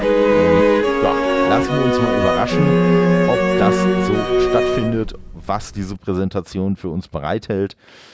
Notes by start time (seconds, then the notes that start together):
0.00 G#3 D#4 G#4 B4
0.82 A#3 C#4 C#5
1.24 F#4
1.66 B3 D#5
2.47 F3 G#4 C#5
3.30 F#3 A#3 F#4
4.11 B2 F#3 D#5